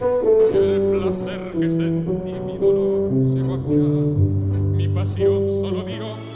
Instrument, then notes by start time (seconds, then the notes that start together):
tuba
0.00 B3
0.24 A3
0.52 G3
1.01 F#3
1.53 E3
2.06 F#3
2.60 G3
3.09 C3
3.66 D3
4.15 G2
5.18 G3
5.68 F#3